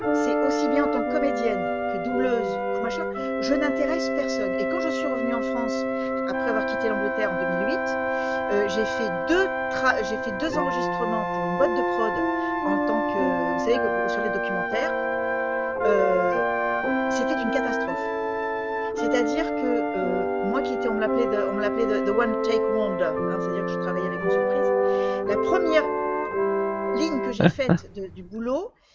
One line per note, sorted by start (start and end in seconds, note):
0.00 1.05 D4
0.00 1.03 A4
0.00 2.10 D5
0.00 3.14 F5
1.03 2.10 B3
1.03 6.29 G4
2.10 3.15 G3
2.10 3.16 B4
3.14 10.52 C4
3.14 12.63 C5
3.14 6.29 E5
6.30 10.51 E4
6.30 10.51 G5
10.51 11.57 F3
10.51 14.71 F4
10.51 13.67 A5
11.60 12.12 F4
12.14 12.60 E4
12.60 13.13 D4
12.67 14.70 D5
13.17 13.69 C4
13.69 15.79 A#3
13.69 15.80 G5
14.70 15.76 E4
14.70 16.28 C5
15.78 16.32 A3
15.78 16.83 F4
15.78 16.31 F5
16.31 16.84 A#3
16.31 16.84 D5
16.31 17.87 G5
16.84 17.88 C4
16.84 18.95 E4
16.84 17.36 C5
17.37 17.89 A#4
17.87 18.93 C#4
17.87 19.99 A4
17.87 18.92 A5
18.95 21.04 D4
18.95 20.01 D4
18.95 21.06 F5
19.99 21.04 B3
19.99 22.09 G4
21.04 22.09 C4
21.04 24.20 C4
21.04 23.15 E5
22.10 23.15 A3
22.10 24.22 A4
23.15 24.20 F3
23.15 25.25 D5
24.20 25.25 G3
24.20 25.27 B3
24.20 25.79 G4
25.25 26.31 A3
25.25 25.78 C4
25.25 27.36 C5
25.78 26.30 D4
25.78 26.30 F#4
26.30 27.36 G3
26.30 27.36 E4
26.30 27.35 G4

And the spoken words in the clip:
C'est aussi bien en tant que comédienne que doubleuse que machin. Je n'intéresse personne. Et quand je suis revenue en France, après avoir quitté l'Angleterre en 2008, euh, j'ai fait deux j'ai fait deux enregistrements pour une boîte de prod en tant que, vous savez que sur les documentaires. Euh, C'était une catastrophe. C'est-à-dire que euh, moi qui étais, on me l'appelait the, on me l'appelait the, the one take wonder, hein, c'est-à-dire que je travaillais avec une seule prise. La première ligne que j'ai faite de- du boulot,